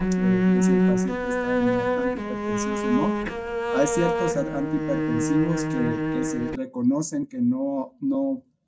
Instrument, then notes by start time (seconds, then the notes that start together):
cello
0.00 F#3
1.08 B3
2.17 G#3
3.28 A#3
4.34 D#3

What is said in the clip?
eh, de si el paciente está en antihipertensivos o no. Hay ciertos antihipertensivos que, que se reconocen que no, no